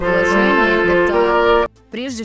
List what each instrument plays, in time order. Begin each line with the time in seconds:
0.00 bassoon F3, clarinet F4, oboe A4, flute C5
0.28 bassoon G3
0.55 bassoon A3
0.83 bassoon F3
1.11 bassoon A#3, oboe A#4, flute D5